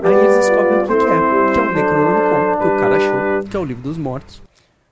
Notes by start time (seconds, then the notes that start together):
0.00 G3 B3 G4 D5
0.46 F4
0.87 A3 C4 E4 C5
1.30 G3
1.73 F#3 D4 A4
2.59 G3 G4 B4